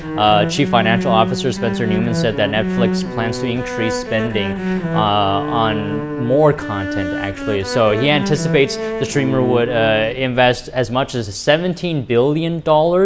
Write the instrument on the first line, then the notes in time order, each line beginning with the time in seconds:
cello
0.00 D#3
0.28 E3
0.53 F#3
1.55 G3
1.80 F#3
2.06 E3
2.31 C#3
2.54 F#3
3.04 B2
3.57 B3
4.05 A3
4.31 G3
4.56 F#3
4.81 E3
5.07 D3
6.59 D4
7.35 C#4
7.61 B3
7.84 A3
8.10 G3
8.36 E3
8.60 A3
9.11 A2
9.61 D3